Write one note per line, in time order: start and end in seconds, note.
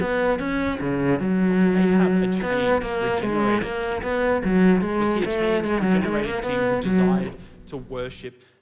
0.00 0.39 B3
0.39 0.79 C#4
0.80 1.19 C#3
1.19 2.40 F#3
2.42 2.81 B3
2.81 3.21 A#3
3.21 3.61 G#3
3.61 4.02 A#3
4.02 4.42 B3
4.44 4.81 F#3
4.81 5.21 G#3
5.25 5.64 A3
5.64 5.81 G#3
5.81 6.01 F#3
6.05 6.24 G#3
6.24 6.42 A#3
6.42 6.83 B3
6.84 7.24 F#3